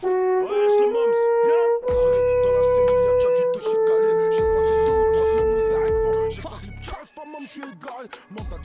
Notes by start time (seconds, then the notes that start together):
0.02 F#4
0.49 G#4
0.91 A#4
1.83 B4
3.62 A4